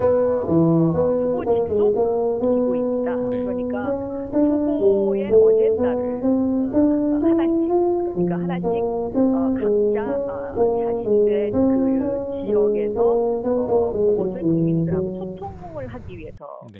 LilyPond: \new Staff \with { instrumentName = "tuba" } { \time 4/4 \tempo 4 = 125 b4 e4 b4 ais8 gis8 | ais4 b2. | cis'4 d'4 g4 a4 | b4 c'4 d'4 e'4 |
f'4 f4 ais4 c'4 | gis4 cis'4 ais4 gis4 | c'4 cis'4 gis4 ais4 | b8 ais8 gis8 fis8 e4 fis4 | }